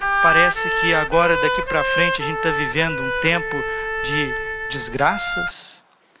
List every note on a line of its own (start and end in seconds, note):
0.00 0.54 G4
0.54 1.09 A4
1.11 1.66 B4
1.66 2.19 C5
2.19 2.74 A4
2.76 3.31 B4
3.31 4.96 A4
4.98 5.51 F5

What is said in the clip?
parece que agora, daqui para frente, a gente está vivendo um tempo de desgraças,